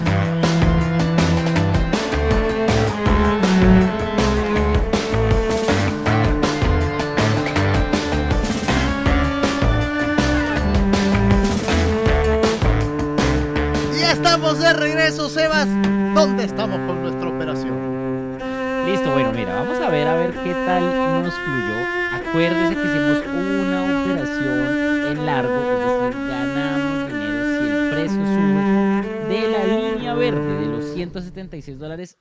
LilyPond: \new Staff \with { instrumentName = "cello" } { \time 4/4 \tempo 4 = 62 e2 a4 gis8 fis8 | gis4 a4 d2~ | d4 cis'4 d'4 g4 | a4 d2. |
g4 c2 c'4 | b4 c'4 f'4 e'8 d'8 | cis'4 d'4 b4 cis'4 | d'4 g4 a4 d4 | }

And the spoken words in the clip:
Estamos de regreso, Sebas. ¿Dónde estamos con nuestra operación? Listo, bueno, mira, vamos a ver a ver qué tal nos fluyó. Acuérdese que hicimos una operación en largo, es decir, ganamos dinero si el precio sube de la línea verde de los 176 dólares.